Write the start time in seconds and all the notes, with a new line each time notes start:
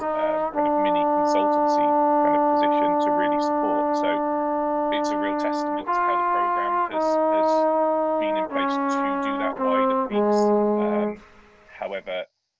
0.00 D#4
0.53 D4
5.87 F4
6.91 D#4
8.49 C#4
9.57 C4
10.10 G#3